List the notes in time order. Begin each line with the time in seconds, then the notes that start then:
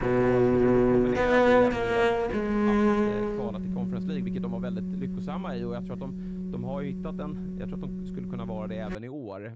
0.01 B2
1.15 B3
1.72 A#3
2.32 G#3
3.47 F#3